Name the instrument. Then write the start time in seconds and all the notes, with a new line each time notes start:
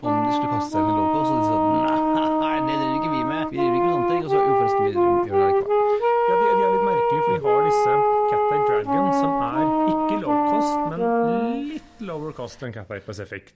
saxophone
0.00 D4
0.68 D#4
3.51 F4
4.24 G4
4.90 F4
5.28 G4
5.64 G#4
5.99 A#4
7.41 G#4
8.82 C#4
9.50 D#4
10.22 D4
10.93 A#3